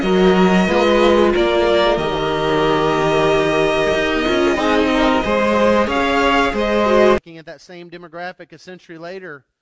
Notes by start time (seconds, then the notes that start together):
0.00 F#3 F#4 A#4 D#5
0.67 G#3 F4 B4
1.32 A#3 A#4 D5
1.97 D#3 G4 D#5
3.93 D#4
4.26 C#4 F4
4.56 C4 D#4 G#4
4.93 A#4
5.24 G#3 G#4 C5
5.87 C#4 C#5 F5
6.53 G#3 C5 D#5
6.85 F#4